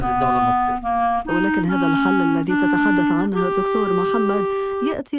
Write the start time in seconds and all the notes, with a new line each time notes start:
0.01 B3
0.81 A#3
1.24 D#4
1.66 C#4
2.46 D4
3.33 G4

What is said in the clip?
للدولة المصرية. ولكن هذا الحل الذي تتحدث عنه دكتور محمد يأتي